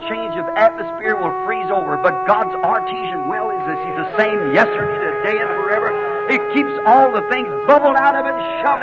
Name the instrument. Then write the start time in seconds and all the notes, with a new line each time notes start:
trombone
0.00 E4
1.03 F#4
4.12 G#4
7.75 E4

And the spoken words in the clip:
change of atmosphere, will freeze over. But God's artesian well is this. He's the same yesterday, today, and forever. He keeps all the things bubbled out of it, shoved